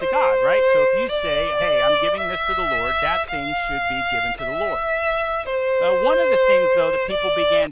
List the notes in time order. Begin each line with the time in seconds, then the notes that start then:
0.00 C5
1.09 D5
2.17 E5
3.28 F5
4.38 E5
5.45 C5
7.09 D5